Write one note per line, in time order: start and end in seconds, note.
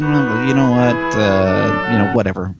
0.00 0.74 B3
0.00 0.71 D#4
0.00 0.71 F#4
0.00 1.12 B4
0.71 1.44 E3
0.71 1.45 E4
0.71 1.44 G#4
1.12 1.46 C#5
1.44 2.16 F#3
1.44 1.82 D4
1.44 2.16 A4
1.44 1.83 D5
1.83 2.16 C#4
1.83 2.16 F#5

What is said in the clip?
and you know what, uh, you know, whatever.